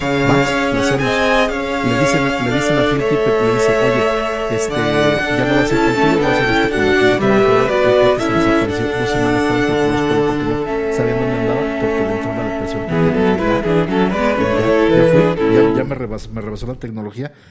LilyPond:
<<
  \new Staff \with { instrumentName = "violin" } { \time 4/4 \tempo 4 = 121 f''4. fis''8 gis''4 f''4~ | f''2 e''2~ | e''4. fis''4. g''8 a''8~ | a''8 g''4 fis''4 e''4 d''8~ |
d''8 e''4 fis''2~ fis''8~ | fis''4. e''2~ e''8~ | e''1~ | e''8 d''8 cis''4 b'4 a'4 | }
  \new Staff \with { instrumentName = "violin" } { \time 4/4 cis''2 dis''4 cis''4~ | cis''4 d''4 cis''2~ | cis''4. d''4 a'4.~ | a'2 d''8 b'4.~ |
b'8 a'2.~ a'8~ | a'1~ | a'2 gis'8 a'8 b'8 gis'8 | a'8 b'4 a'4 gis'8 e'4 | }
  \new Staff \with { instrumentName = "viola" } { \time 4/4 gis'1~ | gis'4 a'2.~ | a'2~ a'8 d'4 e'8 | cis'8 d'8 e'8 fis'4 g'4 fis'8~ |
fis'8 e'4 d'2~ d'8~ | d'4. cis'2~ cis'8~ | cis'2 b4 e'8 d'8 | cis'8 b8 cis'16 d'16 e'4 d'8 cis'4 | }
  \new Staff \with { instrumentName = "cello" } { \time 4/4 cis4 cis'4 c'4 cis'4~ | cis'4 d'4 a2~ | a4. d4 d'4 cis'8 | a8 b8 cis'8 d'4 g8 a8 b8~ |
b8 cis'4 d'2 d8~ | d4. a2~ a8~ | a2 e8 fis8 gis8 e8 | fis8 gis8 a4 e4 a,4 | }
>>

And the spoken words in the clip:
vas, la hacemos. Le dicen, a, le dicen a Phil Tippett, le dice, oye, este, ya no va a ser contigo, va a ser este con la computadora de la fregada. El cuate se desapareció. Dos semanas estaban preocupados por él porque no sabían dónde andaba, porque le entró la depresión, porque dijeron, ya, ya, ya fui, ya, ya me rebasó, me rebasó la tecnología.